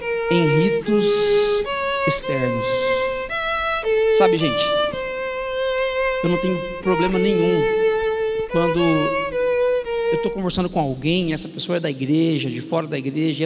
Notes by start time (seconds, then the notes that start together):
0.00 A#4
0.85 G#4
1.64 C#5
2.22 C5
3.29 E5
3.83 A4
4.39 D5
4.91 C5
6.83 A#4
7.12 A4
8.49 B4
8.77 C#5
9.31 B4
9.84 A#4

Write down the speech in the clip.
em ritos externos. Sabe, gente, eu não tenho problema nenhum quando eu estou conversando com alguém, essa pessoa é da igreja, de fora da igreja, e